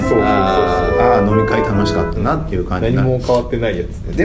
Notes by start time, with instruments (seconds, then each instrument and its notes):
0.00 tuba C4, trombone C4, horn E4, trumpet E5
0.45 tuba F#3, horn A4, trumpet D5
0.85 tuba G#3, trombone B3, horn B4
1.27 tuba A3, trombone C4, horn E4, trumpet C5
1.49 trombone D4, horn F#4
1.71 tuba E3, trombone E4, horn G#4, trumpet B4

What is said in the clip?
そうそうそうそう。ああ飲み会楽しかったなっていう感じ何も変わってないやつね。